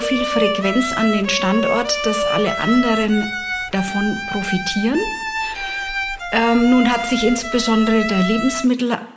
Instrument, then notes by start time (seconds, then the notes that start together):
violin
0.00 D5
0.61 E5
1.24 C#5
1.84 D5
2.45 E5
3.08 F#5
3.72 G5
4.93 A5
5.54 G5
6.19 F5
7.42 E5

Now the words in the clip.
viel Frequenz an den Standort, dass alle anderen davon profitieren. Ähm, nun hat sich insbesondere der Lebensmittel,